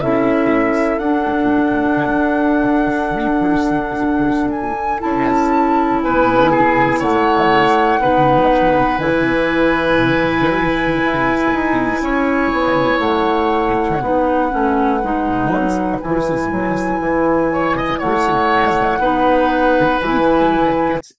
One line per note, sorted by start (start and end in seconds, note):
0.00 0.98 C#4
0.00 1.01 E4
0.00 6.03 A4
0.00 0.99 E5
0.98 4.98 D4
0.98 5.00 D4
0.98 4.49 F#5
4.50 5.00 G#5
5.00 6.03 C#4
5.00 8.00 E4
5.00 6.00 A5
6.02 7.01 B3
6.02 6.50 B4
6.02 7.01 G#5
6.50 6.99 G#4
6.99 7.99 A3
6.99 7.99 C#5
6.99 8.98 F#5
7.99 8.99 B3
7.99 8.99 D#4
7.99 12.01 B4
8.98 11.00 E3
8.98 13.99 E4
8.98 12.98 G#5
11.03 11.52 E4
11.52 12.01 D#4
12.01 12.51 C#4
12.01 14.03 C#5
12.51 12.99 B3
12.99 13.99 A3
12.99 16.00 F#5
14.01 14.51 B3
14.01 14.49 D#4
14.01 17.52 B4
14.49 15.03 A3
14.49 14.99 C#4
15.03 15.50 G#3
15.03 16.02 D#4
15.50 16.00 F#3
16.00 16.51 E3
16.00 19.00 E4
16.00 17.99 G#5
16.51 16.99 F#3
16.99 17.99 E3
17.52 17.76 C#5
17.76 17.98 D#5
17.98 18.99 A3
17.98 18.98 C#5
17.98 19.99 F#5
18.99 19.99 B3
18.99 20.00 D#4
18.99 21.00 B4
20.00 21.01 E3
20.00 21.01 E4
20.00 21.00 G#5